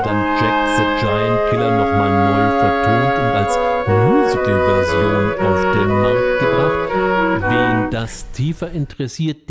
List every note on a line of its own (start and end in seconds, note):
0.00 1.53 G#3
0.00 1.03 D#4
0.00 1.54 C5
0.00 1.05 G#5
1.03 3.83 G#4
1.03 1.56 D#5
1.55 3.46 C#4
1.55 4.35 C#5
1.55 3.84 F5
3.46 3.84 B3
3.84 4.37 A#3
3.84 4.85 F#4
3.84 4.34 F#5
4.34 4.86 B3
4.34 5.36 B4
4.34 4.85 D#5
4.85 5.36 E3
4.85 5.35 G#4
4.85 5.87 C#5
5.36 5.88 F#3
5.36 6.38 F#4
5.36 5.88 A#4
5.87 6.38 B3
5.87 6.88 B4
5.87 6.12 D#5
6.12 7.40 C#5
6.38 6.89 E3
6.38 6.89 G#4
6.88 7.40 F#3
6.88 7.15 F#4
6.88 7.39 A#4
7.15 7.41 E4
7.40 7.91 B2
7.40 7.93 D#4
7.40 7.91 F#4
7.40 7.91 B4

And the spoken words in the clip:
dann Jack the Giant Killer nochmal neu vertont und als Musical-Version auf den Markt gebracht. Wen das tiefer interessiert,